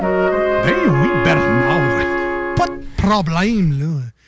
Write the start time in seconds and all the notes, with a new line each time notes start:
0.00 F#3 F#4 A#4 D#5
0.30 G#3 C5
0.62 F4 C#5
0.92 C#3 G#4